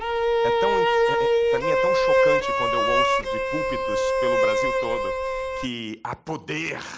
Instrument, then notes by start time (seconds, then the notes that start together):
violin
0.00 A#4
1.60 C5
2.41 C#5
3.24 C5